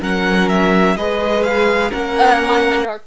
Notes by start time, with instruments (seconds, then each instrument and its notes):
0.00 cello F#3, viola C#4, violin A#4 F#5
0.48 violin E5
0.95 cello G#3, viola G#4, violin B4 D#5
1.43 violin F5
1.89 cello A#3, viola C#4, violin A#4 F#5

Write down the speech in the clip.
just went dark and mine went dark right after. Uh, mine went dark